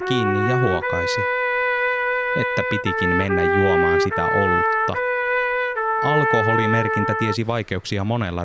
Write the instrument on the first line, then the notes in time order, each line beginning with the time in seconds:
trumpet
0.00 F#4
0.81 B4
2.85 A4
3.28 G4
4.11 A4
4.94 B4
5.75 A4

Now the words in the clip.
kiinni ja huokaisi. Että pitikin mennä juomaan sitä olutta. Alkoholimerkintä tiesi vaikeuksia monella